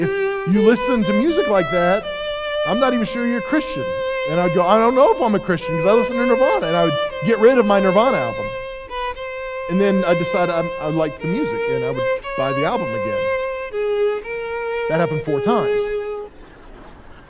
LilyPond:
\new Staff \with { instrumentName = "violin" } { \time 4/4 \tempo 4 = 118 g'4 a'8 b'8 c''8 d''8 e''4 | d''2 c''2~ | c''2. b'4 | c''4 d''4 c''2~ |
c''4. b'8 c''2~ | c''2 ais'4. c''8 | cis''4 c''2 gis'4 | ais'2 gis'2 | }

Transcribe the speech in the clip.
if you listen to music like that, I'm not even sure you're a Christian. And I'd go, I don't know if I'm a Christian because I listen to Nirvana, and I would get rid of my Nirvana album. And then I decided I, I liked the music, and I would buy the album again. That happened four times.